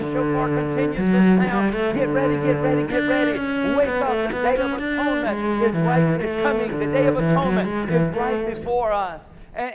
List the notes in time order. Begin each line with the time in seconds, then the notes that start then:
0.00 D3
0.97 F#3
1.50 G3
1.72 A3
1.94 D3
2.90 D4
3.35 C#4
3.85 B3
4.06 A3
4.32 B3
4.56 C#4
4.79 D4
5.26 G#3
5.73 E3
6.20 A3
6.71 D3
7.18 E3
7.43 F#3
7.64 G#3
7.89 E3
8.14 A3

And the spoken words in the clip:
shofar continues to sound. Get ready, get ready, get ready. Wake up. The day of atonement is right is coming. The Day of Atonement is right before us. And,